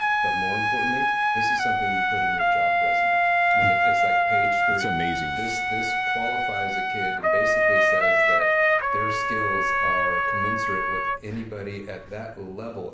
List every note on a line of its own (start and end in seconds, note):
0.00 1.59 G#5
1.59 2.39 F#5
2.39 4.79 F5
4.79 7.19 F#5
7.23 8.00 D#5
8.00 8.40 E5
8.40 8.80 D#5
8.81 11.21 C#5